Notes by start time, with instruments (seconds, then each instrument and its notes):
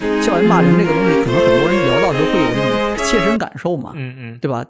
0.00 cello G#3, viola C4, violin D#4 G#4
0.42 cello F3, violin F4
0.84 cello A#3, viola C#4, violin A#4
1.04 violin G4
1.25 cello A3, viola F4, violin C5
1.69 cello A#3, violin C#5
1.90 violin A#4
2.11 cello C4, viola D#4, violin G#4 D#5
2.34 violin A#4
2.52 cello G#3, viola G#4, violin C5
2.96 cello C#4, violin C#5 E5